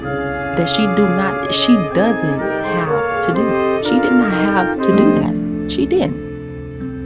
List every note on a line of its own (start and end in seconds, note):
0.00 1.43 C#3
0.00 1.90 C#4
0.00 2.38 G#4
0.00 1.46 F5
1.43 1.91 C#4
1.43 1.90 D#5
1.90 2.39 C4
1.90 2.87 D#4
1.90 2.38 G#5
2.38 2.64 G3
2.38 2.61 A#4
2.38 2.87 G5
2.62 2.86 G#3
2.62 2.85 C5
2.85 3.31 A#3
2.85 3.10 A#4
2.85 3.32 C#5
2.92 3.36 F5
3.12 3.35 G#4
3.31 3.79 C4
3.31 3.82 G4
3.31 3.81 C5
3.31 3.83 D#5
3.82 4.30 D4
3.82 4.27 F4
3.82 4.78 A#4
3.82 4.29 F5
4.27 4.51 D#4
4.27 4.75 D#4
4.27 4.76 G5
4.55 4.78 F4
4.75 5.23 C4
4.75 5.26 G4
4.75 5.26 C5
4.75 5.24 D#5